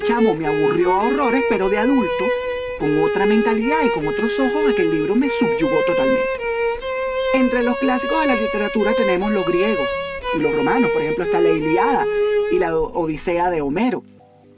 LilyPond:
\new Staff \with { instrumentName = "violin" } { \time 4/4 \tempo 4 = 150 gis'8 a'8 gis'4 fis'8 gis'8 ais'4 | b'2. gis'4~ | gis'4 ais'4 gis'2~ | gis'4 ais'4 c''2 |
ais'4 c''2 cis''4~ | cis''2 c''4 cis''4~ | cis''4. b'8 ais'2 | gis'4 ais'4 gis'2 | }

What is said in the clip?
chamo me aburrió a horrores, pero de adulto, con otra mentalidad y con otros ojos, aquel libro me subyugó totalmente. Entre los clásicos de la literatura tenemos los griegos y los romanos. Por ejemplo, está la Iliada y la Odisea de Homero.